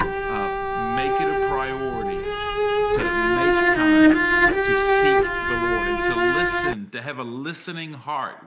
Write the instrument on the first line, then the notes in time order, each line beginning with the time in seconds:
cello
0.00 G4
2.23 G#4
3.01 F4
3.75 D#4
4.13 F4
4.51 G4
5.22 F4